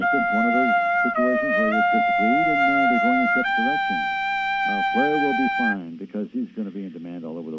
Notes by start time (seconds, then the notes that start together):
0.00 F5
1.14 D#5
1.71 F5
3.44 G5